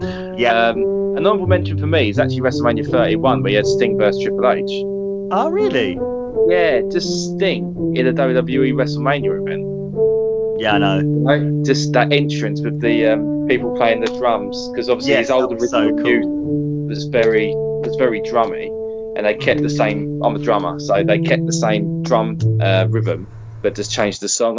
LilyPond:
\new Staff \with { instrumentName = "tuba" } { \time 4/4 \tempo 4 = 83 fis4 g4 g,4 c8 d8 | e8 c8 g2~ g8. c'16~ | c'16 b8 a8 g8 f4 e4 d16~ | d8. g4 a4 d4~ d16~ |
d4.~ d16 d'4 b4~ b16~ | b8. cis'4 d'4 d4 a16~ | a2. d4~ | d4 e2 a,4 | }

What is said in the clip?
Yeah. Um, a notable mention for me is actually WrestleMania 31, where you had Sting versus Triple H. oh, really? Yeah, just Sting in a WWE WrestleMania event. Yeah, I know. You know, just that entrance with the um, people playing the drums, because obviously Yes, his older so cool. music was very was very drummy, and they Mm. kept the same. I'm a drummer, so they kept the same drum uh, rhythm, but just changed the song.